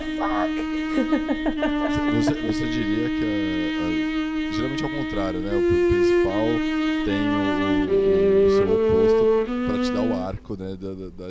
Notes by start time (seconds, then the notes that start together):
0.00 D#4
1.56 D4
2.35 D#4
5.50 F4
6.29 D#4
7.09 D4
7.88 G3
8.66 A3
9.46 B3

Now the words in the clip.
fuck? Você, você diria que a, a, geralmente é o contrário, né? O, o principal tem o, o, o seu oposto para te dar o arco né, da, da,